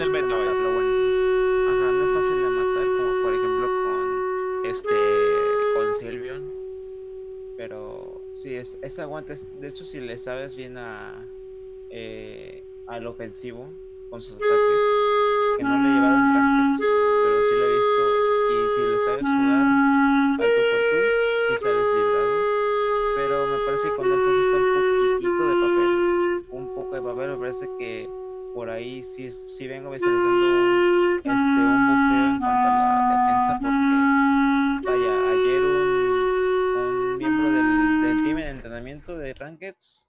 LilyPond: \new Staff \with { instrumentName = "clarinet" } { \time 4/4 \tempo 4 = 50 fis'1 | gis'4 fis'2.~ | fis'1 | gis'4 cis'4 gis'2 |
cis'4 ais'4 gis'2 | fis'4 f'4 fis'2~ | fis'4 f'4 cis'4 b4 | cis'4 fis'2 dis'4 | }